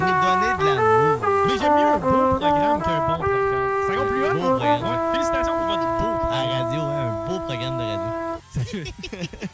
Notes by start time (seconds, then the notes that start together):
0.00 F#4
0.59 G4
0.77 A4
1.22 G4
1.60 D4
2.01 C4
2.41 D4
2.79 E4
3.21 G4
4.40 C4
4.62 D4
4.80 E4